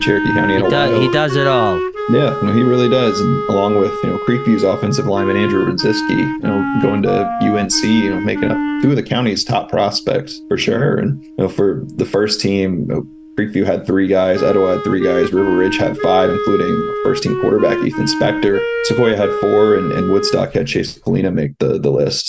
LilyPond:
\new Staff \with { instrumentName = "clarinet" } { \time 4/4 \tempo 4 = 94 dis'4 f'4 fis'4 gis'4~ | gis'1 | f'4 dis'4 cis'4 ais4 | dis'4 d'4 dis'2~ |
dis'1~ | dis'2~ dis'8 gis'4 g'8 | dis'4 gis'2 fis'8 f'8 | dis'4 ais'4 gis'2 | }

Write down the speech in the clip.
Cherokee County in he a does, while. He does it all. Yeah, no, he really does. And along with, you know, Creekview's offensive lineman Andrew Radzicki, you know, going to UNC, you know, making up two of the county's top prospects for sure. And you know, for the first team, Creekview had three guys, Etowah had three guys, River Ridge had five, including first team quarterback Ethan Spector. Sequoyah had four, and, and Woodstock had Chase Kalina make the, the list.